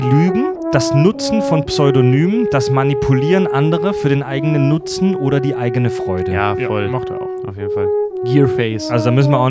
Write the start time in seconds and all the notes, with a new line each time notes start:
0.00 G#4
0.27 F#4
0.55 E4
1.12 C#4
1.65 F#4
2.19 G#4
4.25 E4
4.79 F#4
7.57 G#4
8.09 F#4
8.70 D#4
9.19 D4